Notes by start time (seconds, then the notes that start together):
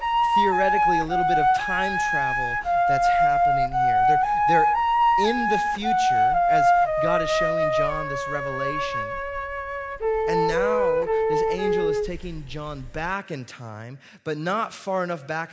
0.00 A#5
0.51 G#5
1.08 F#5
1.57 G#5
2.63 F5
3.70 F#5
4.23 G#5
4.74 A#5
5.24 G#5
5.82 F#5
6.33 F5
6.86 D#5
7.88 C#5
10.00 A4
10.51 B4
11.05 A4
11.56 G#4